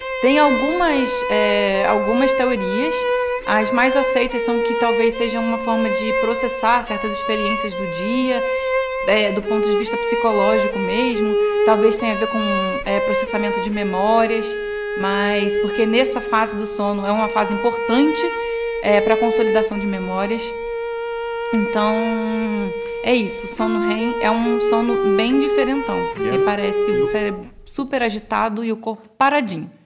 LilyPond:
\new Staff \with { instrumentName = "violin" } { \time 4/4 \tempo 4 = 70 c''4 b'4 c''4 b'4 | c''4 ais'4 c''2 | cis''4 c''2 gis'8 ais'8 | c''8 ais'8 gis'4 cis''4 c''8 ais'8 |
gis'1 | ais'2 a'4 ais'4~ | ais'2.~ ais'8 f'8 | ais'8 gis'8 g'8 gis'8 ais'8 g'8 gis'4 | }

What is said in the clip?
Tem algumas, é, algumas teorias. As mais aceitas são que talvez seja uma forma de processar certas experiências do dia, é, do ponto de vista psicológico mesmo. Talvez tenha a ver com é, processamento de memórias, mas porque nessa fase do sono é uma fase importante é, para a consolidação de memórias. Então, é isso. O sono REM é um sono bem diferentão, porque é, parece o, o cérebro super agitado e o corpo paradinho.